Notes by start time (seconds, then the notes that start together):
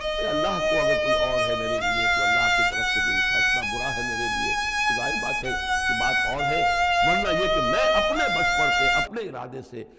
0.00 D#5
1.81 F5
2.71 F#5
3.62 G#5
5.44 F#5
6.38 F5
7.24 D#5
8.15 F5